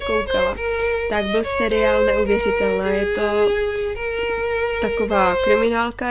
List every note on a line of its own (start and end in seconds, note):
0.00 0.26 C#5
0.26 0.54 C5
0.56 1.13 A#4
1.14 1.42 D#5
1.43 1.69 C#5
1.69 2.25 C5
2.25 2.81 A#4
2.83 3.95 G#4
3.95 5.08 A#4
5.09 5.66 C5